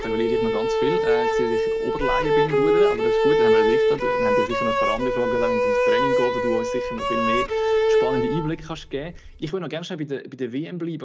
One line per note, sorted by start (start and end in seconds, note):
0.00 1.99 A4
1.99 2.23 B4
2.23 2.48 A4
2.50 2.98 G#4
2.98 3.98 A4
3.98 4.48 B4
4.50 4.98 C#5
4.98 6.98 B4
6.98 7.48 C#5
7.48 8.48 A4